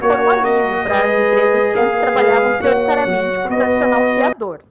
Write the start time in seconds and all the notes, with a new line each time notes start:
0.00 A#3 F#4 A#4 C#5
0.44 D#5
0.86 G#3 G#4 B4
1.73 A#3 A#4 F5
1.96 B4
2.14 G#3
2.61 A#3 F#4 C#5 F#5
3.05 F#3
3.48 B3 B4 D#5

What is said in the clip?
foram um alívio para as empresas que antes trabalhavam prioritariamente com o tradicional fiador.